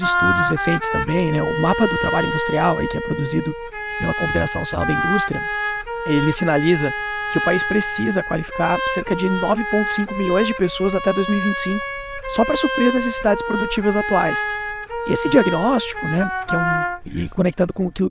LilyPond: \new Staff \with { instrumentName = "oboe" } { \time 4/4 \tempo 4 = 113 f'4 g'8 a'8 ais'2~ | ais'2. gis'4~ | gis'4 g'4 gis'4 ais'4 | gis'1 |
c''4 ais'4 gis'4 c''4 | cis''2. c''4~ | c''4 ais'4 gis'2 | ais'2 gis'8 fis'8 f'4 | }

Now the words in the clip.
estudos recentes também, né, o mapa do trabalho industrial aí, que é produzido pela Confederação Nacional da Indústria, ele sinaliza que o país precisa qualificar cerca de 9,5 milhões de pessoas até 2025 só para suprir as necessidades produtivas atuais. Esse diagnóstico, né, que é um e conectando com aquilo